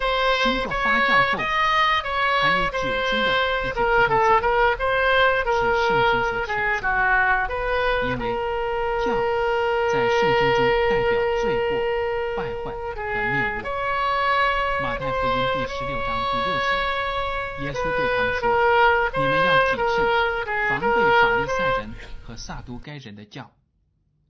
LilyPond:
\new Staff \with { instrumentName = "oboe" } { \time 4/4 \tempo 4 = 88 c''4 cis''4 dis''4 cis''4 | c''4. ais'8 a'8 ais'8 c''4 | ais'4. gis'8 fis'4 b'4 | ais'1~ |
ais'2. gis'4 | cis''2 c''4 cis''4~ | cis''2 b'4 ais'4 | c''4 ais'4 gis'8 ais'4 c''8 | }